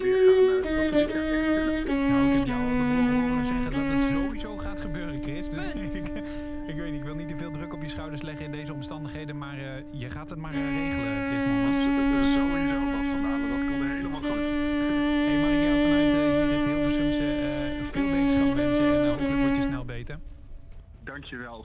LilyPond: \new Staff \with { instrumentName = "viola" } { \time 4/4 \tempo 4 = 97 fis'4 dis'8 d'16 dis'4~ dis'16 cis'4 | b2 cis'4 d'4~ | d'1~ | d'1~ |
d'4 cis'2.~ | cis'2. d'4~ | d'1~ | d'4 cis'4 d'4 cis'4 | }